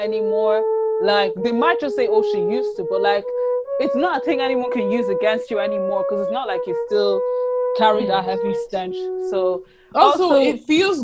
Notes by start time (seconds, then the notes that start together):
0.00 A4
1.37 A#4
1.82 G#4
2.75 A#4
3.21 B4
3.64 C#5
4.13 B4
5.48 C#5
6.45 B4
6.66 A#4
6.87 B4
8.23 A#4
8.73 F#4